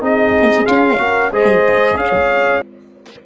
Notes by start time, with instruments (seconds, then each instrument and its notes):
0.00 tuba C4, trombone D#4, horn G#4, trumpet D#5
0.65 tuba C#4, trombone F4, trumpet F5
0.98 trombone F#4, horn A#4
1.31 tuba G#3, trombone G#4, horn C5, trumpet D#5
1.95 tuba C#4, horn C#5, trumpet F5